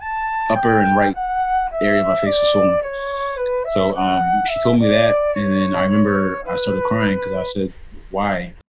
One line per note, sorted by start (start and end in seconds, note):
0.00 0.55 A5
0.55 1.11 G5
1.14 1.70 F#5
1.71 2.26 E5
2.26 2.82 D5
2.82 3.36 C#5
3.36 3.64 B4
3.64 3.92 E5
3.94 4.48 F#5
4.48 4.76 E5
4.79 5.34 D5
5.34 6.45 C#5
6.45 7.57 B4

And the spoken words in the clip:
upper and right area of my face was swollen. So um, she told me that, and then I remember I started crying because I said, "Why